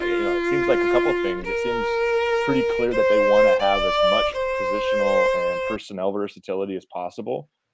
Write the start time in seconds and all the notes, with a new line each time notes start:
0.00 F4
1.44 A#4
2.91 C5
3.59 D5
4.33 C5